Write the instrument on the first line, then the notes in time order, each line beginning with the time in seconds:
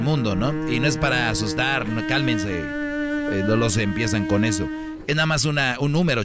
cello
0.00 D#3
1.87 D#4
2.48 D4
3.71 D#4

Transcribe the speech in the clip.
mundo, ¿no? Y no es para asustar, no, cálmense, pues, los empiezan con eso. Es nada más una, un número,